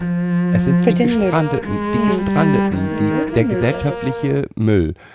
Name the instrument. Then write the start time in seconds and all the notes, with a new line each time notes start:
cello
0.00 F3
1.08 A#3
1.65 G#3
2.18 G3
2.73 D#3
3.28 A#3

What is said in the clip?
Es sind Für die. Gestrandeten, die Hm. Gestrandeten, die, Der der gesellschaftliche Müll.